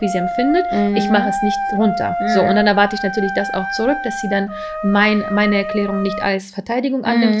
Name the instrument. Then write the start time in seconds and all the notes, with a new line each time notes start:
flute
0.00 F5
0.92 G5
1.79 F5
2.73 G5
4.47 D#5